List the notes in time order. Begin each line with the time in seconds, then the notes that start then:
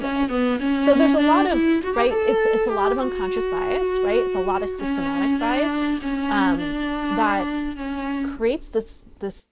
0.00 C#4
0.29 B3
0.59 C#4
1.17 D4
1.52 E4
1.83 F#4
1.94 G4
2.10 A4
2.69 G4
2.99 F#4
4.79 C#4
5.39 D4
6.01 C#4
6.58 D4
7.76 C#4